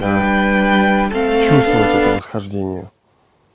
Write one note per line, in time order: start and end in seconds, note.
0.00 1.11 G3
0.00 1.12 D4
0.00 1.09 B4
0.00 1.09 G5
1.09 1.65 A3
1.09 1.66 C4
1.09 2.18 A4
1.09 2.19 F5
1.65 2.19 B3
1.65 2.19 D4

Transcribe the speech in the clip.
а чувствовать это восхождение,